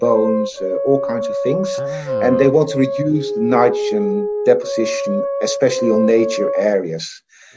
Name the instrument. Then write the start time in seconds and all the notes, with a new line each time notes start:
horn
0.00 C5
0.54 C#5
2.05 C5
2.59 C#5
3.10 G#4
4.60 C#5
5.64 C5
6.14 C#5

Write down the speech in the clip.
bones, uh, all kinds of things. Oh. And they want to reduce the nitrogen deposition, especially on nature areas.